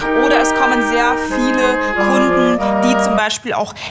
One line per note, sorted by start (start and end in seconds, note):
0.00 1.28 D#3
0.00 1.93 D#4
0.00 1.27 G4
0.00 1.28 A#4
1.28 1.93 G#3
1.28 2.58 G#4
1.28 1.94 C5
1.93 2.26 G3
1.93 2.56 F4
1.93 2.58 D5
2.26 2.58 F3
2.56 3.19 G3
2.56 3.19 A#3
2.56 3.19 A#4
2.56 3.19 D#5